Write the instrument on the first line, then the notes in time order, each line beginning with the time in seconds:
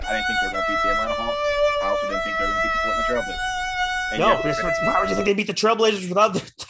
violin
0.03 F#5
0.53 E5
1.06 D5
2.10 E5
3.15 F#5
4.22 E5